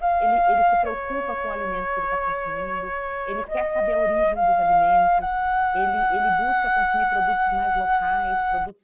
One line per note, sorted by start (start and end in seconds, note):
0.00 0.85 F5
0.85 3.45 C#5
3.47 4.34 D#5
4.35 5.20 F5
5.20 8.68 F#5